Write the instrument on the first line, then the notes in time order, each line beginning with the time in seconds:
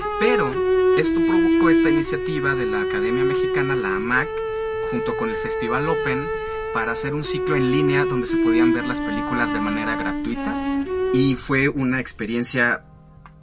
viola
0.00 G#4
0.53 F#4
1.02 E4
2.04 F#4
4.12 A4
7.24 F#4
8.28 E4
8.79 D4
10.33 C#4
10.86 F#4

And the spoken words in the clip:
pero esto provocó esta iniciativa de la Academia Mexicana, la AMAC, junto con el Festival Open, para hacer un ciclo en línea donde se podían ver las películas de manera gratuita y fue una experiencia